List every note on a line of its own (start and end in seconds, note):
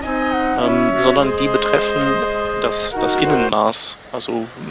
0.00 0.58 C4
0.00 0.60 D#4
0.00 0.58 D#5
0.00 0.31 G#5
0.31 0.59 F#5
0.58 1.16 C#4
0.58 0.89 E4
0.58 1.17 E5
0.64 1.19 C#5
0.92 1.19 F#4
1.16 2.89 G#3
1.16 2.92 G#4
1.16 2.91 C5
1.16 2.91 D#5
2.91 3.23 D#4
2.91 3.49 F#4
2.91 3.20 A#4
2.91 3.48 F#5
3.23 3.49 D#3
3.23 3.49 C5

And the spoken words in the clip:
ähm, sondern die betreffen das, das Innenmaß, also